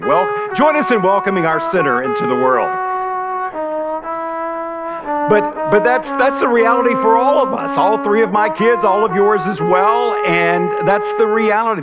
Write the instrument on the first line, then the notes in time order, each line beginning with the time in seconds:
trombone
0.02 G#4
0.50 F#4
1.50 E4
1.78 F#4
2.03 G#4
2.52 F#4
3.53 D#4
4.02 E4
5.04 D4
5.55 D#4
6.04 C#4
6.57 C4
7.57 C#4
8.34 D#4
8.57 F4
9.09 F#4
9.58 G#4